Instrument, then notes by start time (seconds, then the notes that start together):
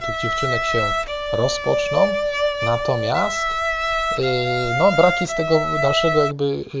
violin
0.00 E5
1.07 D5
3.13 E5
4.22 F5
5.27 E5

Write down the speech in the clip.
tych dziewczynek się rozpoczną, natomiast no, brak jest tego dalszego jakby